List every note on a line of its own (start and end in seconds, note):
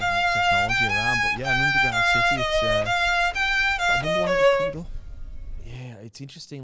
0.00 0.68 F5
0.68 0.89 G5
0.89 1.36 G#5
1.44 1.91 G5
1.91 2.37 F5
2.37 2.84 D#5
2.85 3.33 F5
3.34 3.78 G5
3.78 4.02 F5
4.03 4.26 D#5
4.26 4.74 C#5